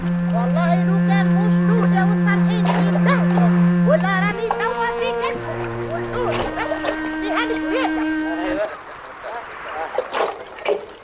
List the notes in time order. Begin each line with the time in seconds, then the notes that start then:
0.00 F3
4.31 A#3
5.34 A#2
6.43 D#4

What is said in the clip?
والله لو كان مش لوليا والصالحين اللي انتهوا ولا راني توا في قلبه والحور مشي في هالقريقة أيوه